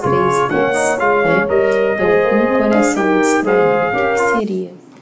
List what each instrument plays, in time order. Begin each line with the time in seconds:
0.00 tuba C#3, trombone F4, horn G#4, trumpet C#5
0.49 tuba A#3, trombone C#4, horn C#5, trumpet F#5
0.73 trombone D#4
0.99 tuba G#3, trombone F4, trumpet F5
1.26 trombone C#4
1.48 tuba G3, trombone A#4, trumpet D#5
1.97 tuba G#3, trombone G#4, horn C5
2.23 tuba A#3
2.47 tuba C4
2.70 tuba D4, trumpet F5
2.95 tuba D#4, trombone G4, horn A#4, trumpet G5
3.43 tuba G#3, trombone G#4, horn C5, trumpet F5
3.92 tuba C#4, trombone G4, horn A#4
4.18 trombone F4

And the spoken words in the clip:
três Ds, né? Então, um coração distraído. O que, que seria